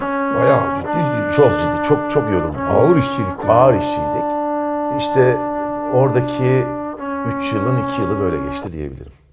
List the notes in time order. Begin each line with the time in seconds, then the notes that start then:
0.00 C#4
0.84 D4
2.54 C#4
3.40 D4
6.97 C#4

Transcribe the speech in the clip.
Bayağı ciddi ciddi Çok işçisin. ciddi, çok çok yoruldum. Ağır işçiliktir. Ağır işçiydik. İşte oradaki 3 yılın 2 yılı böyle geçti diyebilirim.